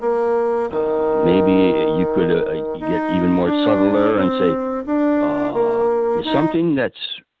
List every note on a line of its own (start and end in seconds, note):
0.00 0.69 A#3
0.71 2.78 D#3
2.79 3.45 D#4
3.45 4.14 D4
4.15 4.84 C4
4.86 5.53 D4
5.53 6.22 A#3
6.24 6.55 D#4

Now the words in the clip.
Uh, maybe you could uh, get even more subtler and say, uh, is something that's